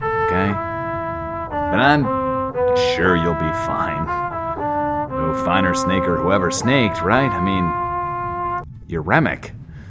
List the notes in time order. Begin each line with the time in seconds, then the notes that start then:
0.01 A4
0.50 E4
1.50 D4
2.03 C4
2.53 B3
3.06 E4
4.06 F4
4.31 E4
4.58 D4
5.08 C4
6.63 E4
7.10 F4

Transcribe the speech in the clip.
okay? But I'm sure you'll be fine. No finer snake or whoever snaked, right? I mean, you're Remick.